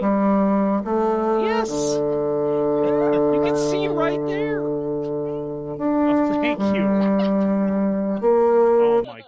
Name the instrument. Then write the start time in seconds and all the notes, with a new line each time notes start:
bassoon
0.00 G3
0.84 A3
1.67 D3
5.77 D4
6.57 G3
8.20 A#3